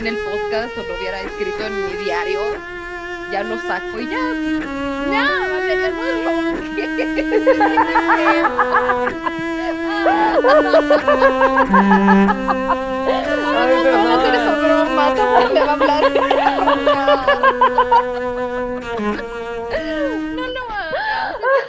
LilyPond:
\new Staff \with { instrumentName = "cello" } { \time 4/4 \tempo 4 = 94 gis'4 ais'4 gis'8 g'8 gis'4 | f'2~ f'16 dis'4 cis'8.~ | cis'16 fis'4 e'4 dis'4.~ dis'16~ | dis'16 e'4 b4 e'4.~ e'16~ |
e'16 d'4 c'4 g4 c'8.~ | c'8. d'8 e'4 d'4 c'8 b16~ | b16 cis'2~ cis'8. b4~ | b4. ais16 gis16 ais4 dis'4 | }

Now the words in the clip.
en el podcast o lo hubiera escrito en mi diario, ya lo saco y ya, pues, no, Valeria, no ronques, se siente feo. Ah. Ahora Ay, todos van a hacer esa broma, todo el mundo me va a hablar de roncar. No lo hagas, se